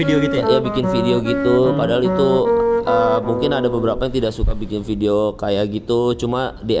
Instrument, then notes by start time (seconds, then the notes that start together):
bassoon
0.00 C#4
0.41 A3
0.63 G#3
0.81 F#3
1.23 C#4
1.61 C#3
2.02 F#3
2.43 A#3
2.84 B3
3.21 B2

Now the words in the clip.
video gitu ya? Ya bikin video gitu. Padahal itu eh, mungkin ada beberapa yang tidak suka bikin video kayak gitu, cuma di